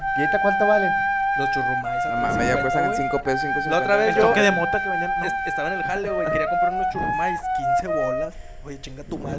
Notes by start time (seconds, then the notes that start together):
0.00 G5
1.83 F5
3.25 G5
6.03 D#5
6.46 F5
6.69 F#5
6.93 G#5
7.40 F#5
7.60 F5
7.85 D#5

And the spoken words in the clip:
¿Y ahorita cuánto valen? Los churrumais. No mames, ya 3.50, cuestan güey. 5 pesos, 5.50. La otra vez El yo- choque de mota que vendían. No. Est- Estaba en el jale, güey. Quería comprar unos churrumais, 15 bolas. Oye, chinga tu madre.